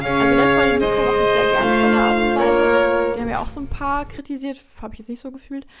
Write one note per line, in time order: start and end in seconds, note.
0.00 0.81 C#4
0.00 1.58 G#4
0.00 0.80 C#5
0.00 0.79 F5
0.79 1.60 G#3
0.79 2.38 C5
0.79 1.58 D#5
1.58 2.39 A3
1.58 3.16 F4
1.58 2.38 F5
2.38 3.18 A#3
2.38 3.18 A#4
2.38 3.17 C#5